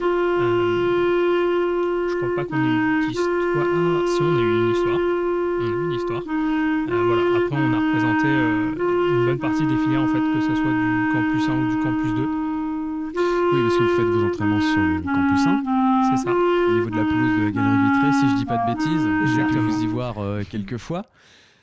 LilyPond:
\new Staff \with { instrumentName = "clarinet" } { \time 4/4 \tempo 4 = 96 f'1 | dis'4 f'2.~ | f'2 dis'4 f'4 | dis'2 f'4 dis'4~ |
dis'1~ | dis'4 f'2 dis'4 | cis'4 c'4 f'4 dis'4 | cis'4. ais8 dis'2 | }